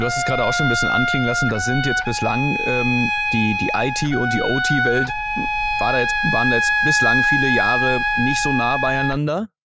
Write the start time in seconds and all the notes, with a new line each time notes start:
0.00 F5
1.53 F#5
2.04 G#5
4.10 F#5
5.08 G#5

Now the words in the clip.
du hast es gerade auch schon ein bisschen anklingen lassen, da sind jetzt bislang ähm, die, die IT und die OT-Welt war da jetzt, waren da jetzt bislang viele Jahre nicht so nah beieinander.